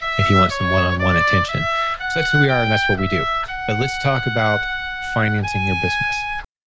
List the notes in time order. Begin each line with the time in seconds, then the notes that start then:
0.00 E5
0.49 C#5
0.98 D5
1.47 E5
1.99 F#5
2.48 G5
2.97 E5
3.47 F#5
5.42 G#5